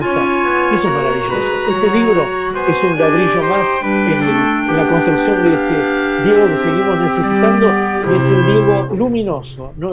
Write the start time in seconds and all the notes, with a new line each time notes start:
0.00 C#4 F4 C#5 G#5
0.44 B3
0.83 A#3 F#4 A#5
1.29 G#3 B4
1.69 F#3 C#5
2.53 B3 C5 G#5
2.95 D4 G4
3.01 D5
3.39 D#4 C5 G5
3.81 G3 D4 B4
4.21 A3 A4
4.66 B3 G4
5.51 F5
6.35 C4 E5
6.76 C4
7.20 G3 D5
7.63 B3
8.03 C3 E4 C5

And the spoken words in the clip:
está. Y eso es maravilloso. Este libro es un ladrillo más en, el, en la construcción de ese Diego que seguimos necesitando y es el Diego luminoso, no